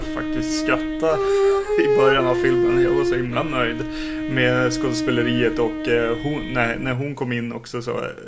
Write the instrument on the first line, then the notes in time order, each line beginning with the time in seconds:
viola
0.01 D#4
1.09 G4
1.64 G#4
2.17 F4
3.30 D#4